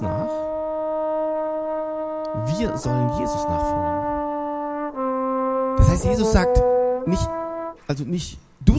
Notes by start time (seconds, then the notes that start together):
0.00 D#4
2.83 D4
4.93 C4
6.00 B3
6.17 A3
6.35 B3
7.05 E4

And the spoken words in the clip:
nach, wir sollen Jesus nachfolgen. Das heißt, Jesus sagt nicht, also nicht, du